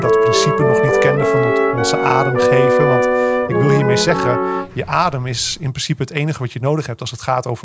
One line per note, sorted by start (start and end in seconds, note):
0.00 0.31 A3
0.00 0.58 E4
0.00 1.44 A4
0.00 0.59 C#5
0.31 0.58 G3
0.58 0.87 F#3
0.58 0.87 A3
0.58 1.17 D5
0.87 1.16 G3
0.87 1.17 B3
1.17 1.76 A3
1.17 2.33 C#4
1.17 1.75 E5
1.44 1.73 G4
1.76 2.31 A#3
1.76 3.49 F#4
1.76 2.34 F#5
2.31 3.47 B3
2.31 3.50 B3
2.31 3.50 D5
3.49 4.07 F3
3.49 4.09 G#3
3.49 4.08 G#4
3.49 3.79 C#5
3.79 4.08 B4
4.08 4.67 F#3
4.08 4.68 C#4
4.08 4.66 F#4
4.08 4.66 A4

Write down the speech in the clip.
dat principe nog niet kenden van onze adem geven. Want ik wil hiermee zeggen, je adem is in principe het enige wat je nodig hebt als het gaat over